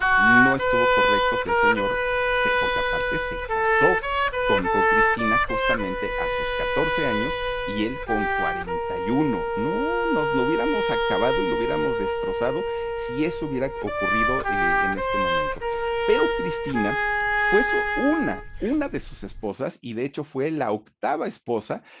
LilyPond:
\new Staff \with { instrumentName = "oboe" } { \time 4/4 \tempo 4 = 104 fis'4 b'4. ais'8 b'4~ | b'2 a'4 cis''8 b'8 | a'4 d''8 c''8 b'2~ | b'2 g'4 ais'4~ |
ais'1~ | ais'1 | d''4 g'4 c''4 ais'4~ | ais'4 gis'2. | }